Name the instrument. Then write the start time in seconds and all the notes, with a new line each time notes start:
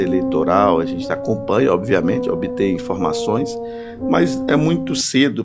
tuba
0.00 C4
1.00 C#4
2.00 B3
2.98 A#3
4.00 C4